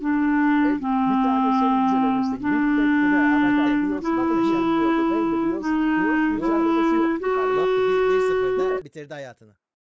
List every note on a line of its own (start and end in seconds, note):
0.00 0.79 D4
0.79 2.39 C4
2.40 4.00 D4
4.01 5.59 E4
5.59 6.39 D#4
6.39 7.19 E4
7.19 8.79 F#4